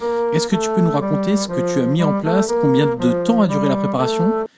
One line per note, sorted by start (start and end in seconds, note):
0.00 0.50 A#3
0.51 1.00 A3
1.00 1.47 G3
1.47 1.97 F3
1.97 2.22 G3
2.23 2.47 A3
2.47 2.96 A#3
2.98 3.47 F3
3.47 3.96 G3
3.96 4.46 A3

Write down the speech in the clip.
Est-ce que tu peux nous raconter ce que tu as mis en place, combien de temps a duré la préparation,